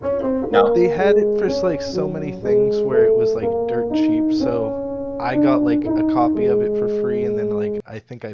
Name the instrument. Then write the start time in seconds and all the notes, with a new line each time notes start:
tuba
0.02 C#4
0.22 C4
0.51 A#3
0.98 G#3
1.46 C#4
1.93 F#3
2.43 G#3
2.92 A3
3.41 A#3
3.90 D#4
4.40 C#4
5.33 D4
5.85 D#4
6.35 G#3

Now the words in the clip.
No. No. They had it for like so many things where it was like dirt cheap. So I got like a copy of it for free, and then like I think I